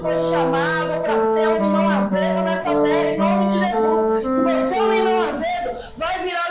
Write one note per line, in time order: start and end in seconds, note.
0.00 1.05 E3
1.05 1.57 A3
1.57 2.09 G3
2.09 2.62 F#3
2.63 3.16 D3
3.16 3.69 G3
3.70 4.22 A3
4.22 4.73 C4
4.73 5.26 A3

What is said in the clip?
foi chamado para ser um limão azedo nessa terra, em nome de Jesus. Se você é um limão azedo, vai virar